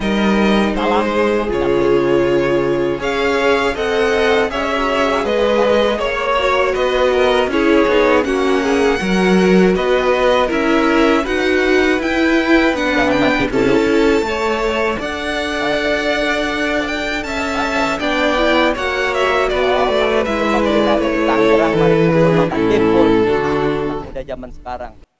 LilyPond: <<
  \new Staff \with { instrumentName = "violin" } { \time 4/4 \tempo 4 = 80 dis''4 c''4 cis''2 | f''4 fis''4 e''4 dis''4 | cis''4 dis''4 cis''4 fis''4~ | fis''4 dis''4 e''4 fis''4 |
g''4 fis''8 g''8 a''2 | fis''2~ fis''8 g''8 a''4 | g''4 fis''8 e''8 d''4 e''8 d''8 | cis''4 b'4 a'2 | }
  \new Staff \with { instrumentName = "violin" } { \time 4/4 ais'4 gis'2. | cis''4 dis''4 cis''4 b'4 | cis''4 b'8 ais'8 gis'4 fis'8 gis'8 | ais'4 b'4 ais'4 b'4~ |
b'2 a'4 cis''4 | d''2. e''4 | d''4 cis''4 b'2~ | b'8 a'4 gis'8 e'4 fis'4 | }
  \new Staff \with { instrumentName = "viola" } { \time 4/4 dis'2 f'2 | gis'4 a'4 gis'2~ | gis'8 fis'4. e'8 dis'8 cis'4 | fis'2 e'4 fis'4 |
e'4 d'4 e'4 a'4~ | a'1 | d'8 e'8 fis'2 e'4~ | e'4.~ e'16 d'16 cis'4 d'4 | }
  \new Staff \with { instrumentName = "cello" } { \time 4/4 g4 gis4 cis2 | cis'4 c'4 cis'4 gis4 | ais4 b4 cis'8 b8 ais4 | fis4 b4 cis'4 dis'4 |
e'4 b4 cis'4 a4 | d'2. cis'4 | b4 ais4 b8 a8 gis4 | a4 e4 a,4 d4 | }
>>